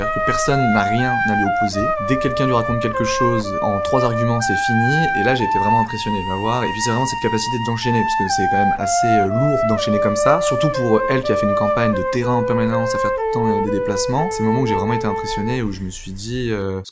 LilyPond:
\new Staff \with { instrumentName = "flute" } { \time 4/4 \tempo 4 = 123 dis''4 f''4 g''4 f''8 dis''8 | d''2 c''4 d''4~ | d''4 g''2 a''4 | ais''1 |
a''4 g''4 f''4 e''4 | d''2 c''4 d''4~ | d''8 c''8 b'4 c''4 a'4 | b'4 a'2. | }